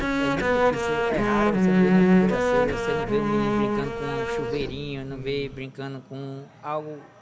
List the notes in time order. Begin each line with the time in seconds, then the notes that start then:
0.00 C#4
0.40 B3
0.74 A#3
1.17 G#3
1.53 F#3
2.29 B3
2.71 A#3
3.07 G#3
3.83 A#3